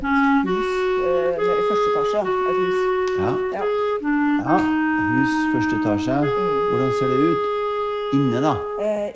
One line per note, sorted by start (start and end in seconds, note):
0.02 0.44 C#4
0.44 1.33 F#4
1.36 2.21 G#4
2.21 3.55 F#4
3.57 4.00 G#4
4.00 4.43 D4
4.43 6.19 D#4
6.19 8.86 G#4